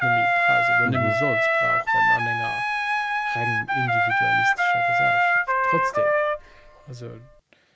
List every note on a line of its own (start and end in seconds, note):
0.00 0.91 F5
0.93 1.84 E5
1.86 2.18 A5
2.18 3.66 G#5
3.67 3.88 G5
3.88 4.10 F5
4.10 4.55 G5
4.57 5.47 F5
5.47 5.92 C5
5.93 6.39 D5